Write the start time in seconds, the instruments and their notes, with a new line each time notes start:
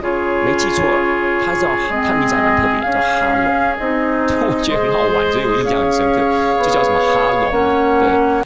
0.00 bassoon C#3, clarinet F4, oboe G#4, flute C#5
1.89 bassoon G#3, clarinet C4, flute D#5
2.81 bassoon C#4, clarinet C#4, flute F5
3.76 bassoon C4, clarinet D#4, flute D#5
4.66 bassoon G#3, clarinet G#4, oboe C5
5.61 bassoon C#4, oboe C#5, flute F5
6.57 bassoon B3
7.51 bassoon A#3, clarinet C#4, flute F#5